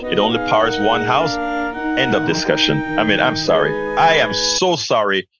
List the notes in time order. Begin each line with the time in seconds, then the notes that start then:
0.00 B3 D#4 F#4 D#5
0.30 G#4 F5
0.59 A#3 A#4 F#5
0.87 G#3
1.16 A#3 D4 F5
1.72 D#4 F#5
2.32 G5
2.85 D#3
3.45 G#3 B4 G#5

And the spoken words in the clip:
it only powers one house. End of discussion. I mean, I'm sorry. I am so sorry.